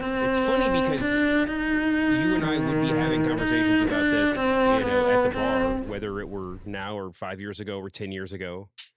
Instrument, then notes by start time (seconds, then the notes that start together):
cello
0.00 C4
1.00 D4
1.47 D#4
2.42 D#3
3.38 D#4
3.90 D4
4.35 C4
4.81 B3
5.34 C4